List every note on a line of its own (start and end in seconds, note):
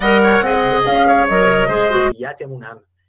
0.00 0.40 G3
0.00 0.44 A#4
0.00 0.21 D#5
0.00 0.82 F#5
0.23 0.44 C#5
0.40 0.82 C4
0.40 1.29 G#4
0.40 1.07 D#5
0.85 1.28 C#4
0.85 1.27 F5
1.07 1.68 C#5
1.27 1.68 F#3
1.27 1.69 A#4
1.27 2.12 D#5
1.68 2.10 G#3
1.68 1.90 G#4
1.68 2.10 C5
1.90 2.11 F#4